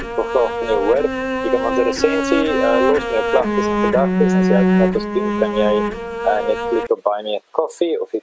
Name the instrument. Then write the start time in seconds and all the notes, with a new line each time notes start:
cello
0.00 A#3
0.97 C4
1.99 C#4
2.46 C4
2.97 A#3
3.43 G#3
3.94 F#3
4.94 G#3
5.92 A#3